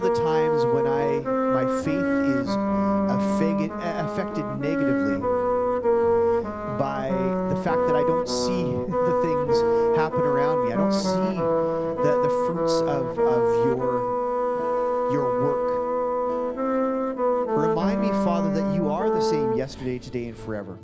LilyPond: \new Staff \with { instrumentName = "bassoon" } { \time 4/4 \tempo 4 = 98 ais2 c'4 cis'4 | g2 gis4. cis'8~ | cis'8 b4 ais4 gis4 fis8~ | fis8 b4 b,4 b4 ais8~ |
ais8 b4 g8 fis8 e4 b8~ | b8 e4 ais4 b4.~ | b2. c'4 | b8 a8 g2 a4 | }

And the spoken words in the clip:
the times when I my faith is affected negatively by the fact that I don't see the things happen around me. I don't see the, the fruits of, of your, your work. Remind me, Father, that you are the same yesterday, today, and forever.